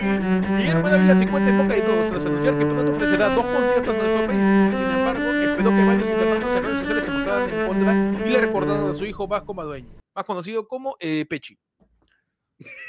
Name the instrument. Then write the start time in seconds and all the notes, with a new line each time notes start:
cello
0.00 G3
0.21 F#3
0.45 G3
0.65 E3
0.84 F#3
1.28 G3
1.70 A3
2.14 D3
2.99 D4
3.20 C4
3.40 B3
3.86 A3
4.29 G3
4.72 C4
5.15 D4
5.58 G3
5.99 A3
6.41 B3
6.65 C#4
6.84 D4
7.06 C#4
7.28 B3
7.49 A3
7.70 G3
8.18 A3
8.55 D3